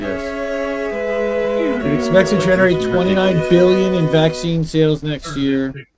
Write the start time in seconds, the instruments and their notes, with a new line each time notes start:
0.00 cello C#4, viola G#4, violin C#5 E5
0.90 cello G#3, violin B4
1.78 cello A#3, viola F#4, violin C#5
2.68 cello B3, violin B4 D#5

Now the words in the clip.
yes. it It expects to generate 29 billion in vaccine sales next year